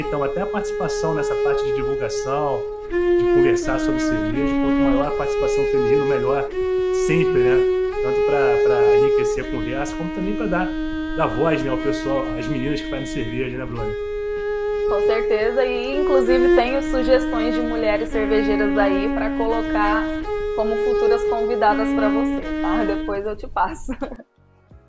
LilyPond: \new Staff \with { instrumentName = "viola" } { \time 4/4 \tempo 4 = 83 gis'1 | f'4 dis'4 cis'4 gis'4~ | gis'4 fis'2 gis'4~ | gis'4 dis'2.~ |
dis'2. gis'4~ | gis'2 fis'8 f'8 dis'4~ | dis'4 cis'2 dis'4 | gis'2 cis'4 dis'4 | }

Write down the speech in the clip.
Então, até a participação nessa parte de divulgação, de conversar sobre cerveja, quanto maior a participação feminina, melhor sempre, né? Tanto para enriquecer a conversa, como também para dar, dar voz né, ao pessoal, às meninas que fazem cerveja, né, Bruna? Com certeza, e inclusive tenho sugestões de mulheres cervejeiras aí para colocar como futuras convidadas para você, tá? Depois eu te passo.